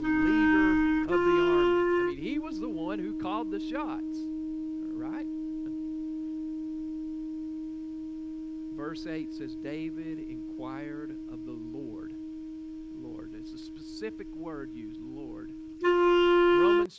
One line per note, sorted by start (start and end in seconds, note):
0.00 1.05 D#4
1.08 2.12 F4
2.12 15.81 D#4
15.81 16.86 F4